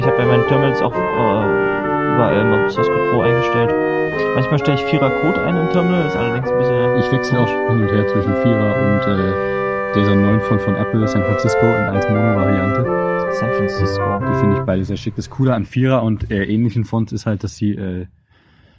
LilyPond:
<<
  \new Staff \with { instrumentName = "trumpet" } { \time 4/4 \tempo 4 = 131 d''2 c''4 ais'4 | a'4 ais'4 c''4 d''4 | dis''2 f''2 | fis''2 d''2~ |
d''2 e''2 | d''1 | e''4 f''4 g''8 f''8 e''4 | d''2. c''4 | }
  \new Staff \with { instrumentName = "horn" } { \time 4/4 g'2 a'4 g'4 | fis'4 g'4 f'2 | fis'4 gis'2. | fis'4 ais'4 fis'2 |
g'4 b'4 c''2 | b'1 | c''2 d''4. c''8~ | c''2 b'4 g'4 | }
  \new Staff \with { instrumentName = "trombone" } { \time 4/4 ais8 c'8 d'4 dis'8 d'4.~ | d'2 c'4 ais4~ | ais4 c'4 cis'2~ | cis'2 b2 |
d'4 g'2.~ | g'1~ | g'4 a'4 g'2 | a'4 g'4. f'8 e'4 | }
  \new Staff \with { instrumentName = "tuba" } { \time 4/4 g8 a8 ais4 fis4 g4 | d4 g4 a4 ais4 | dis4 gis4 cis'4 b4 | ais4 fis4 b2~ |
b4 g4 c'4 c4 | g1 | c'8 b8 a4 b4 c'4 | f4 g4 g,4 c4 | }
>>